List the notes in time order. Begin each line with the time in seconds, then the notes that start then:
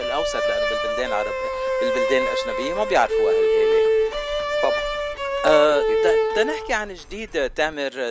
0.00 D5
1.04 C5
3.08 A4
4.11 D5
5.17 C#5
5.67 A4